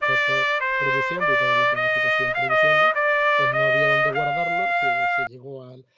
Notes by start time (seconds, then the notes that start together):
0.01 D5
0.60 C5
1.19 D5
1.75 D#5
2.34 F5
2.49 D#5
2.94 D5
3.52 D#5
4.14 F5